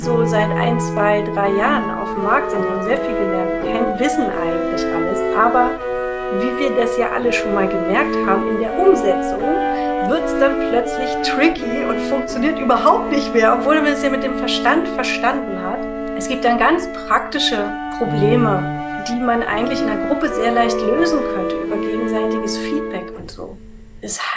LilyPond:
<<
  \new Staff \with { instrumentName = "flute" } { \time 4/4 \tempo 4 = 83 b'2 cis''4 dis''4 | e''4 fis''4 e''2 | dis''2 e''4 cis''4 | fis''4 g''8 fis''8 e''4 fis''4 |
e''1~ | e''1 | fis''2. e''4 | d''2 cis''2 | }
  \new Staff \with { instrumentName = "horn" } { \time 4/4 gis'2 a'2 | b'4 c''8 b'4 a'4. | b'2. a'4 | cis''4 b'4. a'4. |
gis'4 a'2.~ | a'1~ | a'1 | b'2 a'2 | }
  \new Staff \with { instrumentName = "viola" } { \time 4/4 e'2. fis'4 | e'4. dis'8 e'4 fis'8 e'8 | fis'2 e'2 | cis'4 d'4 e'4 d'8 cis'8 |
b4 cis'2.~ | cis'1 | d'2. e'4 | fis'4 e'2. | }
  \new Staff \with { instrumentName = "double bass" } { \time 4/4 e2 a4 gis8 fis8 | gis4 a8 b8 c'2 | b2 gis4 a4 | ais4 b4 cis'4 d'4 |
e'4 a2.~ | a1 | d'4 d4 d'4 cis'4 | b8 a8 gis4 a2 | }
>>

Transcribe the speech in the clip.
so seit ein, zwei, drei Jahren auf dem Markt sind, haben sehr viel gelernt, kennen, wissen eigentlich alles, aber wie wir das ja alle schon mal gemerkt haben, in der Umsetzung wird es dann plötzlich tricky und funktioniert überhaupt nicht mehr, obwohl man es ja mit dem Verstand verstanden hat. Es gibt dann ganz praktische Probleme, die man eigentlich in der Gruppe sehr leicht lösen könnte über gegenseitiges Feedback und so. Das